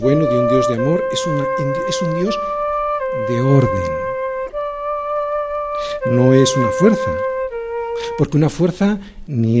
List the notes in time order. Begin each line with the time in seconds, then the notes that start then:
0.00 D5
0.76 C5
2.25 D5
2.99 C5
4.52 D5
6.00 C5
7.50 A#4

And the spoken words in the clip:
bueno, de un Dios de amor, es, es un Dios de orden. No es una fuerza, porque una fuerza ni